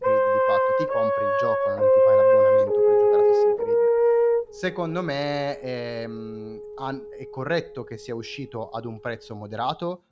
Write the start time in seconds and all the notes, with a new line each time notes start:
0.01 C5
0.88 C#5
1.78 C5
2.67 G#4
3.58 A#4
4.46 G#4